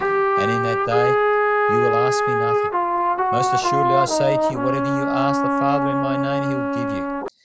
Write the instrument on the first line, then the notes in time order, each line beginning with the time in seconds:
trombone
0.00 G4
0.90 G#4
2.71 F4
3.17 F#4
3.63 F4
4.08 D#4
4.53 C#4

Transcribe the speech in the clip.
And in that day, you will ask me nothing. Most assuredly, I say to you, whatever you ask the Father in my name, he will give you.